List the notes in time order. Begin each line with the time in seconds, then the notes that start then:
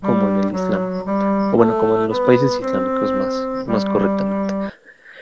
0.02 G3
0.51 F#3
1.05 G3
1.57 A3
2.09 B3
2.60 C4
3.66 G3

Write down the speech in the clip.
Como en el Islam. O bueno, como en los países islámicos más, más correctamente.